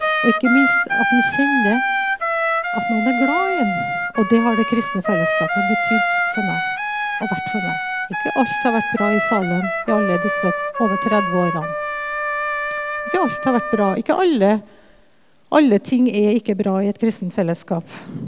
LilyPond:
\new Staff \with { instrumentName = "trumpet" } { \time 4/4 \tempo 4 = 137 dis''4 f''4 g''4 gis''4 | g''4 e''4 f''2~ | f''4. cis''2 dis''8~ | dis''8 f''2 fis''4 gis''8~ |
gis''8 fis''2 gis''4.~ | gis''8 e''4 fis''8 e''8 d''4.~ | d''8 cis''2 d''4.~ | d''1 | }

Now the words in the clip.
Og ikke minst at en kjenner at noen er glad i en. Og det har det kristne fellesskapet betydd for meg og vært for meg. Ikke alt har vært bra i Salem i alle disse over 30 årene. Ikke alt har vært bra. Ikke alle, alle ting er ikke bra i et kristent fellesskap.